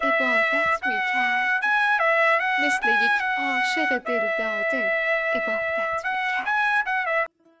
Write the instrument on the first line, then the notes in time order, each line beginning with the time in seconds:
trumpet
0.00 E5
0.81 F#5
1.61 G#5
1.99 E5
2.39 F#5
2.81 G#5
3.19 F#5
4.05 E5
6.03 F#5
6.44 G#5
6.85 F#5
7.06 E5